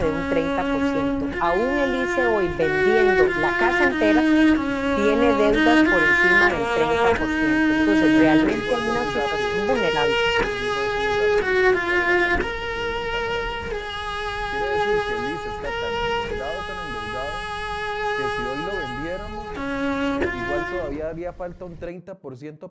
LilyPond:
\new Staff \with { instrumentName = "cello" } { \time 4/4 \tempo 4 = 92 cis'2 f'2 | fis'4 f'4 dis'4 cis'4~ | cis'8 dis'8 f'4 ais4 dis'4~ | dis'4 gis'2 ais'4 |
gis'4. fis'8 f'4 ais'4~ | ais'4 gis'2. | ais'4 gis'2.~ | gis'2 cis'4 f'4 | }